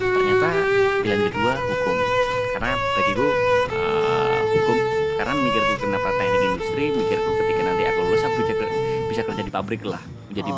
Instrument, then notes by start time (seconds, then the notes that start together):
violin
0.00 F#4
0.51 G4
1.05 G#4
1.32 A#4
1.55 B4
2.64 C#5
3.15 B4
3.69 A4
5.26 C#5
5.78 B4
6.58 A4